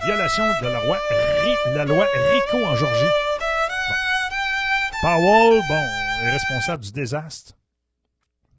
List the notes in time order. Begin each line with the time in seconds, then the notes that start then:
0.00 E5
0.63 D5
1.86 C#5
2.46 D5
3.40 E5
3.69 F#5
4.30 G5
4.92 A5
5.50 G5